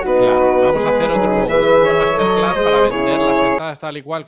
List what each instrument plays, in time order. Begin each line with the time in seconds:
0.00 bassoon B3, horn D#4, flute F#4, violin B4
0.73 bassoon G#3, horn B3, flute G#4
1.13 bassoon F#3, horn D#4
1.47 bassoon E3, horn G#4, flute B4, violin E5
1.83 flute C#5
2.14 bassoon F#3, horn A4, violin D#5
2.54 bassoon G#3, horn G#4, flute C5
2.89 bassoon C#3, horn E4, flute G#4, violin C#5